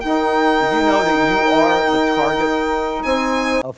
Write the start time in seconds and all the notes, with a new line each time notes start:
0.00 D#4 A#4 G5
3.02 C4 C5 G#5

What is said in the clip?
Did you know that you are the target of